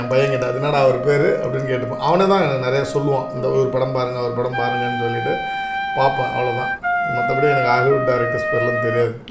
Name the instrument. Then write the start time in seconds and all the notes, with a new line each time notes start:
trumpet
0.00 D#5
4.52 G5
6.82 F5
7.90 D#5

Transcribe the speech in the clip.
என் பையன்கிட்ட அது என்னடா அவர் பேர்? அப்படின்னு கேட்டுப்போம். அவனே தான் எனக்கு நிறையா சொல்லுவான். இந்த ஒரு படம் பாருங்கள் ஒரு படம் பாருங்கன்னு சொல்லிட்டு பார்ப்பேன். அவ்வளோதான் மற்றபடி எனக்கு ஹாலிவுட் டேரக்டர்ஸ் பேர்லாம் தெரியாது.